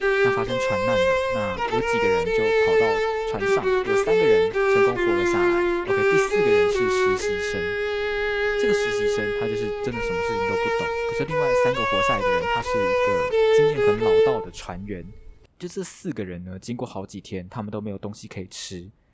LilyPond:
\new Staff \with { instrumentName = "violin" } { \time 4/4 \tempo 4 = 133 g'4 c''2~ c''8 ais'16 a'16 | ais'4 a'2~ a'8 g'8 | fis'8 g'8 a'4 g'4 f'4~ | f'4 g'4 gis'4 fis'4 |
gis'1~ | gis'2 ais'2~ | ais'4 b'4 cis''4 b'8 ais'8 | b'4. a'4 gis'8 a'4 | }